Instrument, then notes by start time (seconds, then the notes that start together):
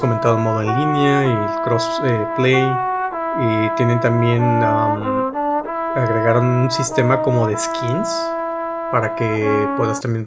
trombone
0.00 E4
0.66 F#4
1.24 E4
2.52 F#4
3.11 E4
4.37 D4
5.02 C4
5.32 D4
5.64 E4
6.89 D#4
7.52 E4
9.40 C#4